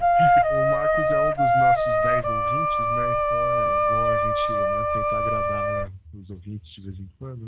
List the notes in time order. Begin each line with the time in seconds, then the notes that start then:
0.00 F5
0.43 D#5
1.36 F5
1.76 D#5
2.22 D5